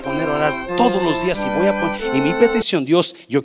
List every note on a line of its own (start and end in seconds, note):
0.00 0.67 C3
0.00 0.64 E4
0.00 1.32 C5
0.00 0.68 G5
0.64 1.32 F3
0.64 0.97 F4
0.64 1.34 A5
0.98 1.31 E4
1.32 1.98 G3
1.32 1.98 D4
1.32 1.98 B4
1.32 1.99 G5
1.98 2.62 A3
1.98 2.62 C4
1.98 2.62 A4
1.98 2.62 F#5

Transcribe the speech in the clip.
poner a orar todos los días y voy a poner, y mi petición, Dios, yo